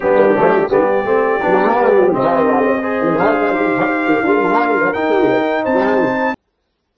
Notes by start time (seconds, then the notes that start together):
0.00 G3 B3 D4 G4
0.35 F#3 A3
0.68 G3 B3 G4 D5
1.04 A3 C4
1.41 B3 D4
1.76 G3 B3
2.11 C4 D#5
2.81 G#4 C5
3.18 D4 F5
3.51 D#4 G4
4.22 D4 F4 A#4
4.93 D#4 G5
5.63 C4 C5 A5